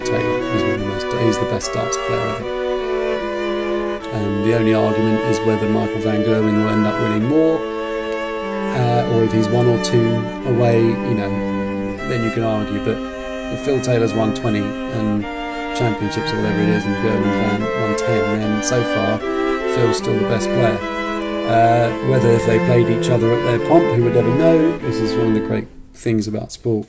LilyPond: <<
  \new Staff \with { instrumentName = "violin" } { \time 4/4 \tempo 4 = 75 b'8 cis''8 d''4 e''4 d''4~ | d''4 cis''2~ cis''8 d''8 | e''4 cis''2 d''4~ | d''4 b'2 e''8 dis''8~ |
dis''2. f''4 | g''4. f''8 e''8 f''8 g''4 | e''4 d''4 e''8 d''8 c''4~ | c''4 d''8 c''8 b'4 a'4 | }
  \new Staff \with { instrumentName = "violin" } { \time 4/4 fis'4 b'4 cis''4 b'4~ | b'4 a'2. | b'4 a'2.~ | a'4 g'2.~ |
g'2. ais'4~ | ais'4 b'4 c''4 d''4 | g'8 a'8 b'2 a'4~ | a'4 b'8 a'8 gis'4 e'4 | }
  \new Staff \with { instrumentName = "viola" } { \time 4/4 dis'8 e'8 fis'4 g'4 fis'4 | f'4 e'2.~ | e'2. d'4~ | d'2. c'4~ |
c'2. d'4 | dis'4 d'4 a'4 d'4 | e'8 fis'8 g'8 f'8 e'2 | f'2 b8 c'16 d'16 c'4 | }
  \new Staff \with { instrumentName = "cello" } { \time 4/4 b,4 b4 ais4 b8 a8 | gis4 a2. | gis4 a4. g8 fis4~ | fis4 g4 g,4 c'4~ |
c'4 c4 c'4 ais4 | dis8 f8 g4 a4 b4 | c'4 g4 gis4 a8 g8 | f8 e8 d4 e4 a,4 | }
>>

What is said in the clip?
Taylor. He's one of the most. He's the best darts player ever. And the only argument is whether Michael Van Gerwen will end up winning more, uh, or if he's one or two away, you know, then you can argue. But if Phil Taylor's won 20 and championships or whatever it is, and Gerwen's van won 10, then so far Phil's still the best player. Uh, whether if they played each other at their pomp, who would ever know? This is one of the great things about sport.